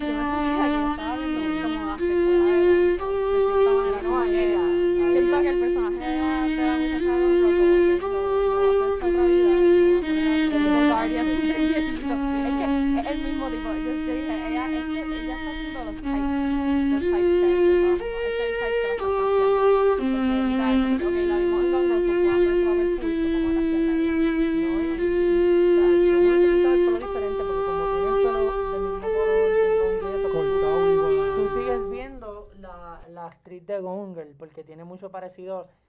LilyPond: \new Staff \with { instrumentName = "viola" } { \time 4/4 \tempo 4 = 60 d'4 dis'4 f'4 g'4 | f'2 dis'4 f'4 | g'4 f'4 dis'8 d'8 dis'4 | cis'4 dis'2. |
cis'4 f'4 ais'4 g'4 | c'4 f'2 e'4~ | e'4 f'2 g'4~ | g'4 a'4 g'2 | }